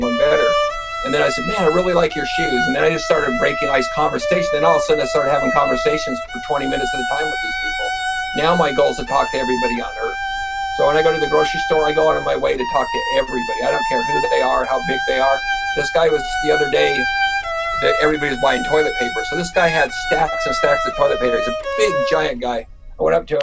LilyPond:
\new Staff \with { instrumentName = "violin" } { \time 4/4 \tempo 4 = 86 d''4 e''2 fis''4 | e''2 d''4 e''4~ | e''4 fis''2.~ | fis''4 a''4 g''2~ |
g''2 ais''4 a''4~ | a''4 g''2 fis''4 | g''4 e''4 fis''2 | gis''8 fis''8 e''4 dis''4 cis''4 | }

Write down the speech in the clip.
one better?" And then I said, "Man, I really like your shoes." And then I just started breaking ice conversation. Then all of a sudden, I started having conversations for 20 minutes at a time with these people. Now my goal is to talk to everybody on earth. So when I go to the grocery store, I go out of my way to talk to everybody. I don't care who they are, how big they are. This guy was the other day that everybody was buying toilet paper. So this guy had stacks and stacks of toilet paper. He's a big, giant guy. I went up to him.